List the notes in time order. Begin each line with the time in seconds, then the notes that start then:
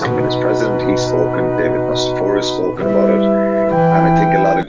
0.00 B2 D#4 F#4 B4
2.77 G3 E4 B4 E5
3.70 E3 G5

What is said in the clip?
come in as president. He's spoken, David Nucifora has spoken about it, and I think a lot of